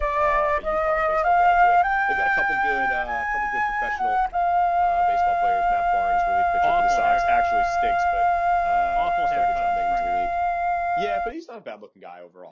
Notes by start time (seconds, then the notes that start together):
0.00 D5
0.63 D#5
1.23 F5
1.83 G5
3.06 G#5
3.97 F#5
4.32 F5